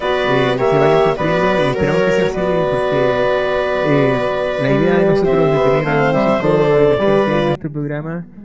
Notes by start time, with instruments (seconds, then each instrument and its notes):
0.00 bassoon B3, horn F#4, viola B4, clarinet D5
0.57 bassoon A#3, horn G4, viola C#5, clarinet E5
1.16 bassoon B3, horn F#4, viola B4, clarinet D5
1.73 bassoon F#3, viola A#4, clarinet C#5
2.32 bassoon B3, viola B4, clarinet D5
4.67 bassoon G3, horn G4
5.24 bassoon C4, viola C5, clarinet E5
5.53 bassoon B3
5.83 bassoon A3, horn C4, clarinet F5
6.13 bassoon G3, clarinet E5
6.39 bassoon F3, horn A4, clarinet D5
6.70 bassoon D3
6.97 bassoon G3, horn G4, viola B4
7.29 horn F4